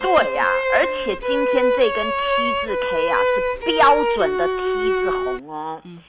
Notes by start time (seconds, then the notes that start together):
0.00 C5
1.21 B4
1.80 C#5
2.66 B4
3.61 A#4
4.19 F#4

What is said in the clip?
对呀，而且今天这根 T 字 K 啊是。标准的 T 字红哦，